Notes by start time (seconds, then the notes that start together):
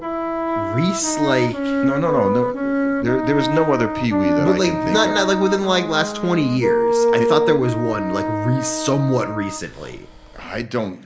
0.00 E4
1.02 D#4
1.52 C#4
2.03 B3
2.53 C#4
3.06 D#4
4.09 D4
4.59 D#4
5.61 G#3
6.60 A#3
7.59 D#4